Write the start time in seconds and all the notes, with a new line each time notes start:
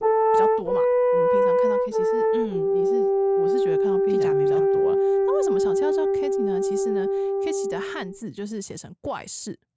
0.01 A4
0.66 B4
1.92 A4
2.50 G4